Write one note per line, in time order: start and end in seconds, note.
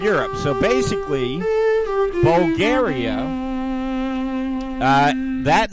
0.00 1.40 G4
1.40 1.86 A4
1.86 2.09 G4
2.13 2.35 F4
2.35 2.59 E4
2.61 2.84 D4
2.84 5.66 C4